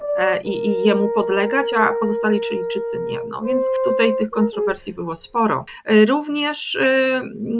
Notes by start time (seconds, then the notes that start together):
0.00 D5
0.44 A#4
3.42 C5
4.32 A#4
4.53 G#4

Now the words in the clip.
i, i jemu podlegać, a pozostali Chilijczycy nie. No więc tutaj tych kontrowersji było sporo. E, również e,